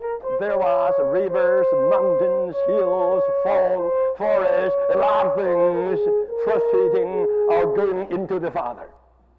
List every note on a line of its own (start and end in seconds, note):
0.00 0.21 A#4
0.22 0.43 C5
0.45 1.28 C#5
1.28 2.51 C5
2.51 3.76 C#5
3.76 4.17 C5
4.20 5.44 C#5
5.44 5.74 C5
5.74 5.85 A#4
5.85 6.27 G#4
6.28 7.10 A#4
7.10 7.93 G#4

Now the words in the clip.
there was rivers, mountains, hills, fall, forests, a lot of things frustrating our going into the Father.